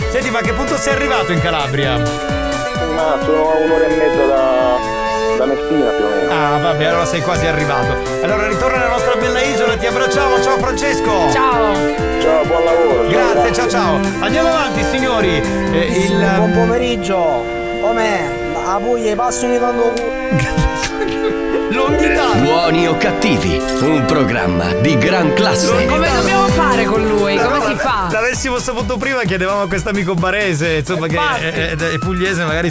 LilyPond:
<<
  \new Staff \with { instrumentName = "violin" } { \time 4/4 \tempo 4 = 69 e''2 fis''2 | gis''4 a''4~ a''16 fis''4.~ fis''16~ | fis''16 g''4 e''4. f''8 g''8.~ | g''16 a''4 f''2 g''8.~ |
g''2~ g''16 a''8 g''8 f''8.~ | f''2 g''2~ | g''4 f''2 e''4 | d''4 c''4 b'4 a'4 | }
  \new Staff \with { instrumentName = "violin" } { \time 4/4 cis''2 d''4. cis''8 | b'4 cis''4~ cis''16 d''4.~ d''16~ | d''4~ d''16 c''2 d''8.~ | d''16 a'2 d''4.~ d''16~ |
d''16 c''2. d''8.~ | d''2. c''8 ais'8 | a'2 g'2 | a'2 g'2 | }
  \new Staff \with { instrumentName = "viola" } { \time 4/4 a'2. b'4 | e'4.~ e'16 a'2~ a'16~ | a'16 g'2 a'4 g'8.~ | g'16 e'4 d'8 e'8 f'4.~ f'16~ |
f'16 e'8 d'8 e'4 f'4.~ f'16~ | f'2. dis'4 | e'4 f'4 d'4 c'4 | a2 b8 c'8 d'4 | }
  \new Staff \with { instrumentName = "cello" } { \time 4/4 a2 d'8 cis'8 b8 cis'8 | d'8 e'8 cis'8 a8. d'4. c'16~ | c'16 b4 c'4 b8 a8 b8.~ | b16 cis'4 d'8 c'8 ais8 a8 ais8 g16~ |
g16 c'8 ais8 a8 g8 f4 ais8.~ | ais2 b4 c'4 | cis'4 d'4 b4 c'4 | fis2 g4 d4 | }
>>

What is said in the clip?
Senti, ma a che punto sei arrivato in Calabria? Ma sono a un'ora e mezza da, da Messina più o meno. Ah, vabbè, allora sei quasi arrivato. Allora ritorna nella nostra bella isola, ti abbracciamo. Ciao Francesco. Ciao. Ciao, buon lavoro. ciao, Grazie, ciao ciao. Andiamo avanti, signori. Eh, il Buon pomeriggio. Come? A Puglia passo ogni tanto culo. Longhità. Buoni o cattivi, un programma di gran classe. Come dobbiamo fare con lui? No, Come no, si la- fa? L'avessimo saputo prima, chiedevamo a questo amico barese, insomma, che è, è- è pugliese, magari